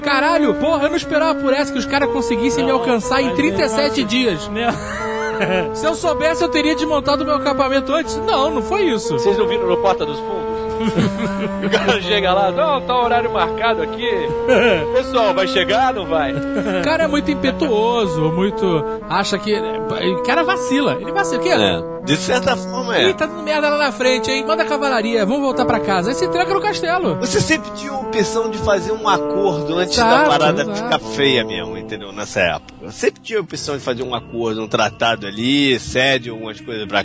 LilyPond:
\new Staff \with { instrumentName = "bassoon" } { \time 4/4 \tempo 4 = 60 d'4 cis'4 ais4 b8 a8 | gis4 a4 b4 c'4 | a4 ais4 a4 g4 | f4 a4 ais4 c'4 |
cis'4 fis4 b8 a8 gis8 a8 | b4 e4 fis4 gis4 | a4 cis8 d8 e4 fis8 gis8 | a4 d4 e4 a,4 | }